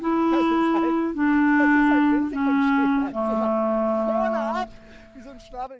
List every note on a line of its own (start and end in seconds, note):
0.00 1.14 E4
1.14 2.31 D4
2.31 3.09 C#4
3.11 4.67 A3